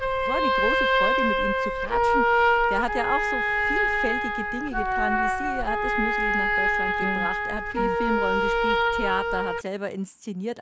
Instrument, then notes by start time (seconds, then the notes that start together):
oboe
0.00 C5
1.89 A#4
2.87 G#4
4.71 F#4
5.64 G#4
7.74 A#4